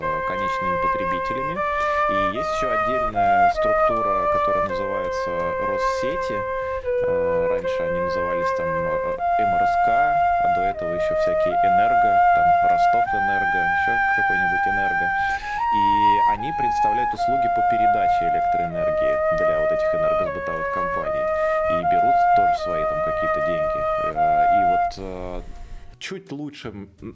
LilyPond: \new Staff \with { instrumentName = "flute" } { \time 4/4 \tempo 4 = 77 c''2 d''4 dis''4 | f''8 dis''8 d''4 c''2~ | c''8. b'4 c''2 f''16~ | f''4.~ f''16 dis''4 f''4~ f''16~ |
f''8. g''2. gis''16 | ais''4 gis''4 f''2 | dis''2 cis''4 dis''4 | f''4 dis''2 f''4 | }